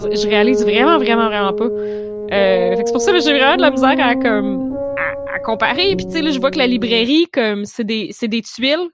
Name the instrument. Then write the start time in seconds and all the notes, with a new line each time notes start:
tuba
0.00 G#3
2.35 A#3
3.53 C4
4.70 C#4
5.90 F#3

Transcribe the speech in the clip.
Je réalise vraiment, vraiment, vraiment pas. Euh, fait que c'est pour ça que j'ai vraiment de la misère à comme à, à comparer. Puis tu sais là, je vois que la librairie comme c'est des c'est des tuiles,